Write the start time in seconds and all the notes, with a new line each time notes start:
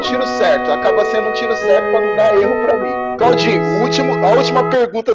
0.00 F#4 B4 D#5
0.07 B3
0.81 A3
1.61 G#3 G#4
2.40 B3 A4
2.80 F#4
3.19 E3 G#4 E5